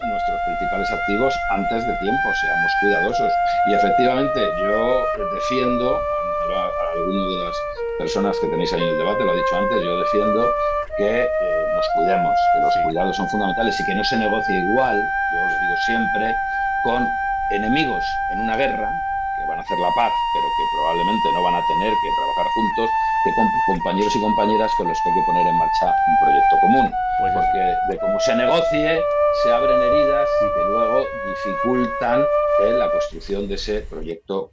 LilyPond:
\new Staff \with { instrumentName = "flute" } { \time 4/4 \tempo 4 = 58 f''2 g''4 f''4 | dis''4 d''2~ d''8 ais'8~ | ais'8 c''4 d''4 dis''4 f''8~ | f''8 g''2.~ g''8~ |
g''2. ais''4~ | ais''2 a''4 ais''4 | a''4 g''4 fis''4 e''4 | d''2 cis''4 d''4 | }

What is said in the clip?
nuestros principales activos antes de tiempo, seamos cuidadosos. Y efectivamente, yo defiendo, a, a alguno de las personas que tenéis ahí en el debate, lo ha dicho antes, yo defiendo que eh, nos cuidemos, que los cuidados son fundamentales y que no se negocie igual, yo lo digo siempre, con enemigos en una guerra, que van a hacer la paz, pero que probablemente no van a tener que trabajar juntos, que con compañeros y compañeras con los que hay que poner en marcha un proyecto común. Pues Porque de cómo se negocie, se abren heridas que luego dificultan eh, la construcción de ese proyecto